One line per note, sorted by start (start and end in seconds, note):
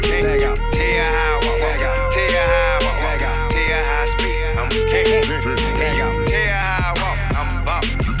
0.00 0.58 G#4
0.58 1.74 A#4
1.74 2.92 C5
2.92 4.68 A#4
4.72 5.28 A4
5.28 6.45 A#4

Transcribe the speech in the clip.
king. Leg out. Tell how I walk, Leg out. Tell how I walk, Leg out. Tell how I speak, I'm a king. Leg out. Tell how I walk, I'm a boss.